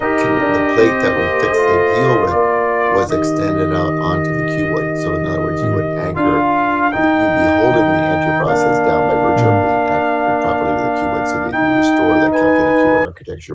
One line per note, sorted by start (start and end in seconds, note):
0.00 0.38 D#4
0.00 1.56 G4
0.00 0.76 A#4
0.00 2.30 D#5
0.39 0.76 D4
0.76 1.15 C4
0.76 2.30 C5
1.15 1.50 A#3
1.50 2.27 A3
1.50 3.08 F4
2.30 3.07 A#3
2.30 12.30 A#4
2.30 3.07 D5
3.07 6.14 D#3
3.07 6.14 G4
3.07 6.15 D#5
6.14 6.93 D4
6.14 6.91 F4
6.14 6.92 F5
6.92 8.46 D#4
6.92 7.68 D#4
6.92 8.46 G5
7.68 8.45 D#3
8.46 11.53 A#3
8.46 11.52 D4
8.46 11.52 F5
11.52 13.05 D#4
11.52 12.29 G5
12.31 13.05 B4
12.31 13.05 G#5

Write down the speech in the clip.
con- the plate that we fixed the heel with was extended out onto the cuboid. So in other words, you Mhm. would anchor, the, you'd be holding the anterior process down by virtue Mhm. of being anchored properly to the cuboid so that you restore that calcaneal cuboid architecture,